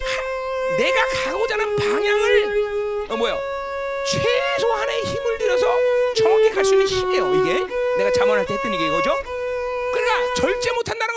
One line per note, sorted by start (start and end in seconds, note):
0.00 1.53 C5
1.53 3.07 G#4
3.09 5.39 C#5
5.39 6.14 B4
6.14 6.53 A4
6.54 6.91 G4
6.91 7.68 F#4
7.69 8.46 B4
8.46 9.23 C#5
9.25 10.77 B4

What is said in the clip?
하, 내가 가고자 하는 방향을 어, 뭐요? 최소한의 힘을 들여서 정확히 갈수 있는 힘이에요. 이게 내가 자문할 때 했던 얘기 이거죠. 그러니까 절제 못한다는